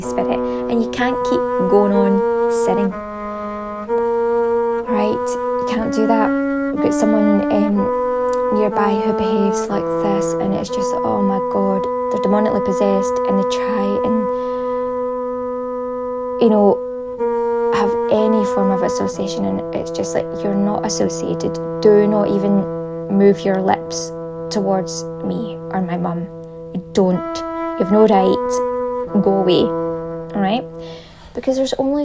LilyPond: \new Staff \with { instrumentName = "bassoon" } { \time 4/4 \tempo 4 = 62 b,4 b4 ais4 gis4 | ais4 b4 cis'4 d'4 | b4 a4 e4 b4~ | b1~ |
b4.~ b16 ais4 b4 e16~ | e1~ | e1 | e'4 b4 e2 | }